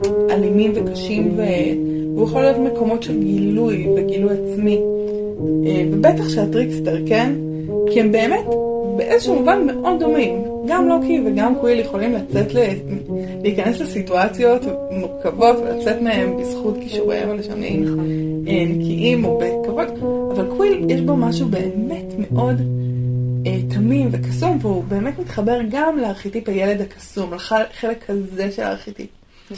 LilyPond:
\new Staff \with { instrumentName = "tuba" } { \time 4/4 \tempo 4 = 78 gis4 fis8 f8 dis4 ais4 | dis4 g4 gis4 dis4~ | dis2 gis4 ais4 | b4 ais4 c'4 cis'4 |
cis4 fis2 cis'4 | ais4 b4 gis4 dis4 | e4 ais4 b4 e4 | fis4 b,2. | }